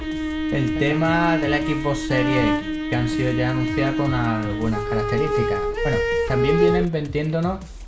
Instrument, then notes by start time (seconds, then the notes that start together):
viola
0.00 D#4
2.09 D4
2.61 D#4
4.72 G#4
5.76 A#4
6.28 G#4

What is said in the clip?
El tema de la Xbox Series X, que han sido ya anunciadas con algunas características. Bueno, también vienen vendiéndonos